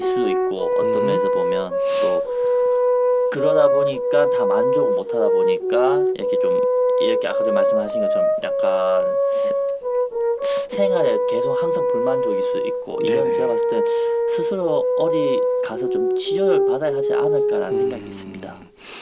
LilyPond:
\new Staff \with { instrumentName = "horn" } { \time 4/4 \tempo 4 = 107 fis'4 b'2 cis''4 | b'2 cis''4 b'4~ | b'4 ais'4 fis'4 b'4~ | b'4 cis''4 dis''4 cis''4~ |
cis''4. b'8 ais'8 cis''8 b'4~ | b'2. ais'4~ | ais'2 b'2 | fis'4 g'4 gis'4. g'8 | }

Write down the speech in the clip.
수도 있고 어떤 음. 면에서 보면 또 그러다 보니까 다 만족을 못 하다 보니까 이렇게 좀 이렇게 아까 좀 말씀하신 것처럼 약간 세- 생활에 계속 항상 불만족일 수도 있고 이건 네네. 제가 봤을 때 스스로 어디 가서 좀 치료를 받아야 하지 않을까라는 생각이 음. 있습니다.